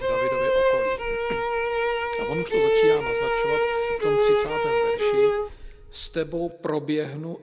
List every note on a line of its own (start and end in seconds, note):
0.00 0.97 C5
0.97 2.48 A#4
2.50 2.99 A4
2.99 3.99 A#4
4.00 4.48 G#4
4.48 4.98 A#4
4.98 5.48 G#4